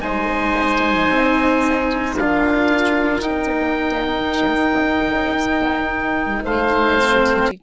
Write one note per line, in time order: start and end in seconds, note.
0.00 1.08 G#3
0.00 2.14 D#4
0.00 2.18 C5
0.00 2.15 G#5
1.08 2.15 C4
2.17 3.20 D4
2.17 3.23 F4
2.17 6.44 A#4
2.17 3.22 F5
3.20 6.41 D#4
3.20 6.98 D#4
3.20 6.43 G5
6.44 7.51 A3
6.44 7.51 C5
6.44 7.51 F5
6.98 7.51 C4